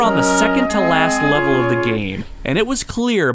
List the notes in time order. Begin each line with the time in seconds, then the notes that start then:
0.00 F#3 C#4 A#4 D#5
0.68 G#3 C4 G#4
1.33 C#3 F4 C#5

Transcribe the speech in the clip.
on the second to last level of the game, and it was clear